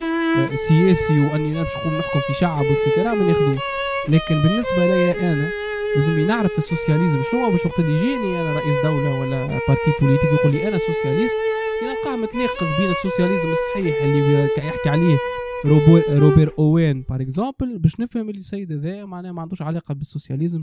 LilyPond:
\new Staff \with { instrumentName = "violin" } { \time 4/4 \tempo 4 = 117 e'4 a'2 cis''4~ | cis''4 a'4 gis'4 cis''4 | dis''4 c''4 gis'2~ | gis'4 ais'2 b'4~ |
b'2~ b'8 ais'4 b'8~ | b'8 a'2.~ a'8 | b'8 cis''4 b'4. a'4~ | a'8 b'2 a'4 g'8 | }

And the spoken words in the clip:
آه، سياسي وأني أنا باش نقوم نحكم في شعب و extra ما ناخذوش. لكن بالنسبة لي أنا لازم نعرف ال socialisme شنو هو باش وقت اللي يجيني أنا رئيس دولة ولا parti politique يقول لي أنا socialiste كي نلقاه متناقض بين ال socialisme الصحيح اللي يحكي عليه روبر أوين par exemple باش نفهم اللي السيد هذا معناه ما عندوش علاقة بال socialisme